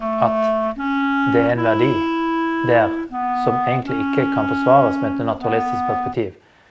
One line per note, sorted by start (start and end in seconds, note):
0.00 0.75 A3
0.76 1.52 C#4
1.54 3.08 E4
3.08 3.83 B3
3.83 5.37 C#4
5.38 6.15 B3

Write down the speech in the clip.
at det er en verdi der som egentlig ikke kan forsvares med et naturalistisk perspektiv.